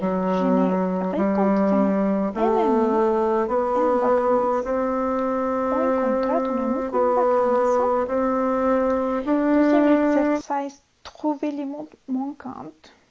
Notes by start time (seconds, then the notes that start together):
0.00 F#3
1.16 G3
2.34 A3
3.48 B3
4.64 C4
6.91 B3
8.07 C4
9.25 D4